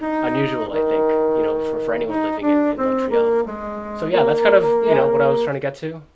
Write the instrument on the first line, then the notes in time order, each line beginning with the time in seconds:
bassoon
0.00 D#4
0.71 D#3
2.08 D#4
2.41 D4
2.77 C4
3.09 A#3
3.45 G#3
4.12 A#3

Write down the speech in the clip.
unusual, I think, you know, for, for anyone living in, in Montreal. So, yeah, that's kind of, Yeah. you know, what I was trying to get to.